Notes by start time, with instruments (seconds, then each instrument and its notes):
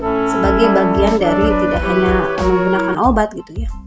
0.00 bassoon A2, clarinet C#4, oboe E4, flute A4
0.60 bassoon G3
1.18 bassoon F#3, clarinet D4, oboe A4, flute D5
1.49 oboe B4
1.80 bassoon E3, clarinet G4, flute C#5
2.38 bassoon F#3, clarinet F#4, oboe A#4
2.71 clarinet E4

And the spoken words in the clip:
sebagai bagian dari tidak hanya menggunakan obat gitu ya